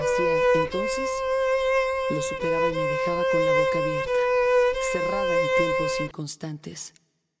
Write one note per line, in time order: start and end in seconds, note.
0.00 0.67 B4
0.70 2.39 C5
2.39 2.72 B4
2.72 4.06 C5
4.06 4.73 B4
4.73 6.08 C5